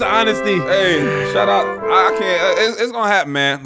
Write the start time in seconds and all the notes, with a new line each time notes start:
0.00 C4 G4 C5 E5
0.91 G3 B4 D5
1.36 F4
1.76 A3 E4 A4 C5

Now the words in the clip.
of honesty. Hey, shout out. I, I can't. It's, it's gonna happen, man.